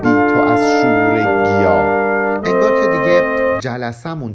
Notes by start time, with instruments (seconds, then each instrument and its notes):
0.00 tuba D4, trombone F4, horn A4, trumpet F5
0.60 trombone D#4
1.23 tuba G3, trombone D4, horn A#4
2.40 tuba A3, trombone C4, horn C5, trumpet D#5